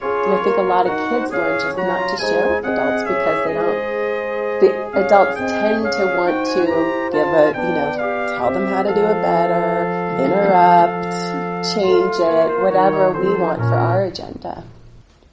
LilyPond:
<<
  \new Staff \with { instrumentName = "trumpet" } { \time 4/4 \tempo 4 = 137 cis''2 fis''4 f''4 | ais''4 gis''4 fis''4 e''4 | dis''2.~ dis''16 f''8.~ | f''16 g''4 f''4 g''8 gis''8 ais''8.~ |
ais''16 a''4 g''4 f''4 e''8.~ | e''16 f''2.~ f''8.~ | f''1 | cis''8 c''8 cis''4 c''4 ais'4 | }
  \new Staff \with { instrumentName = "horn" } { \time 4/4 gis'4 ais'4. c''8 cis''4~ | cis''4 c''4 dis''4 cis''4 | c''2.~ c''16 cis''8.~ | cis''16 dis''4 cis''4 c''4.~ c''16~ |
c''4~ c''16 d''2 c''8.~ | c''1~ | c''1 | ais'2 a'4 f'4 | }
  \new Staff \with { instrumentName = "trombone" } { \time 4/4 f'2 fis'4 gis'4 | fis'8 f'8 dis'4 gis'2~ | gis'1~ | gis'2~ gis'16 fis'4 g'8.~ |
g'16 f'4 d'4 g'4.~ g'16~ | g'16 a'2.~ a'8.~ | a'2. f'4~ | f'4 fis'8 dis'8 c'8 cis'16 dis'16 cis'4 | }
  \new Staff \with { instrumentName = "tuba" } { \time 4/4 cis'4 ais4 dis'4 cis'4 | fis4 gis4 c'4 cis'4 | gis2.~ gis16 cis'8.~ | cis'16 c'4 cis'4 dis'4 e'8.~ |
e'16 f'4 b2 c'8.~ | c'16 f2.~ f8.~ | f2. a4 | ais4 dis4 f4 ais,4 | }
>>